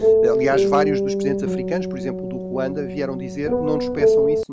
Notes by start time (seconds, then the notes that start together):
0.00 A3
0.50 G3
1.44 F#3
3.46 B3
3.97 A3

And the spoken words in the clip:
Aliás, vários dos presidentes africanos, por exemplo, do Ruanda, vieram dizer: não nos peçam isso,